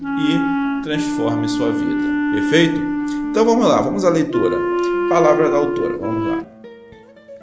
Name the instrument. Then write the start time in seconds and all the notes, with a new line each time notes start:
clarinet
0.00 C#4
0.89 D4
4.30 F4
5.98 E4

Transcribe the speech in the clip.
e transforme sua vida. Perfeito? Então vamos lá, vamos à leitura. Palavra da autora, vamos lá.